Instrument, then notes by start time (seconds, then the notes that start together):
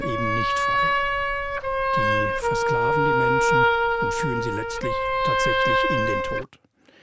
oboe
0.00 C#5
1.62 C5
2.42 A#4
4.81 C5